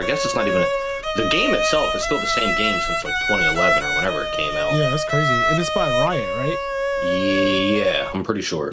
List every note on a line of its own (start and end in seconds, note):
0.00 1.02 C#5
1.03 2.02 D#5
2.02 3.04 E5
3.05 3.55 F#5
3.55 3.80 E5
3.80 4.06 F#5
4.07 5.08 D#5
5.08 5.58 E5
5.58 6.09 D#5
6.10 8.13 C#5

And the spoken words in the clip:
I guess it's not even a, the game itself is still the same game since like 2011 or whenever it came out. Yeah, it's crazy. And it's by Riot, right? yeah, I'm pretty sure.